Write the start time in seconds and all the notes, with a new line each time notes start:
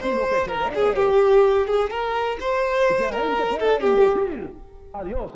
0.00 C5
0.47 A#4
0.74 G#4
0.95 G4
1.66 G#4
1.90 A#4
2.40 C5
3.11 A#4
3.59 A4
3.80 G4